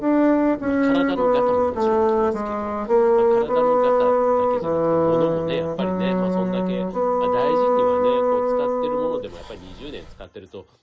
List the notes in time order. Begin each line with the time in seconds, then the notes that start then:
0.00 D4
0.59 C#4
1.14 B3
1.75 A3
2.33 G#3
2.87 A#3
3.47 B3
4.61 E3
5.77 F#3
6.92 B3